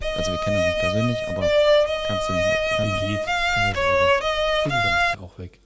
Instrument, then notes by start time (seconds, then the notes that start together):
violin
0.01 D#5
1.41 D5
1.86 D#5
3.26 F5
3.74 C#5
4.20 D#5
4.69 F5